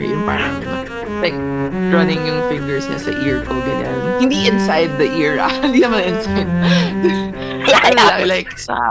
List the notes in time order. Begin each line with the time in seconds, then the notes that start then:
0.00 G#3
0.40 C#4
0.65 C4
0.87 A#3
1.06 G#3
1.28 C#3
1.71 F#3
2.13 B3
2.58 C#4
3.02 D4
3.46 C4
3.85 B3
4.33 G3
4.72 C4
5.83 B3
6.04 A3
6.25 G3
6.45 F3
6.90 G3
7.32 C3